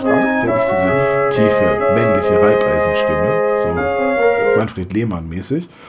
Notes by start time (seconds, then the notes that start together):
0.00 C4 G#4 D#5 G#5
0.24 D#4
0.45 C#4 E4 C#5 E5
0.67 F#4
0.87 C#3 G#4
1.34 G#3 C5 D#5
1.79 C#4 C#5 E5
2.21 G#3 C5 D#5
3.75 C#4 C#5 F5
3.97 C4
4.16 A#3 A#4
4.40 G#3 C5